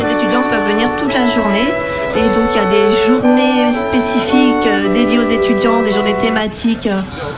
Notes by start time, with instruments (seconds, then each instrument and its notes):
0.00 tuba D4, trombone F#4, horn A4, trumpet D5
1.04 tuba C#4, trombone E4, trumpet E5
1.62 horn B4
2.13 tuba B3, trombone A4, horn C#5, trumpet F#5
2.68 tuba A3
3.21 tuba B3, trombone D4, horn D5, trumpet G5
3.72 tuba C#4, trombone E4, horn A4
4.27 tuba D4, trombone F#4, trumpet F#5
4.81 trombone G4, horn B4, trumpet E5
5.35 tuba G3
5.90 trombone F#4